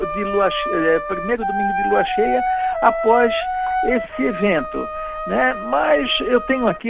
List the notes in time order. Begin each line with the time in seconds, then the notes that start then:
0.00 D5
1.39 G5
2.06 F#5
2.73 E5
3.40 F#5
3.89 E5
4.10 D#5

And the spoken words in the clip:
de lua, é, primeiro domingo de lua cheia após esse evento. Né? Mas eu tenho aqui,